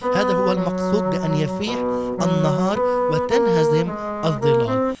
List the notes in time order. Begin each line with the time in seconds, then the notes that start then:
0.01 B3
0.55 F#3
1.65 B2
2.17 F#3
2.74 B3
3.28 A#3
3.86 G#3
4.40 A#3
4.66 C4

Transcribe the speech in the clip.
هذا هو المقصود بأن يفيح النهار وتنهزم الظلال.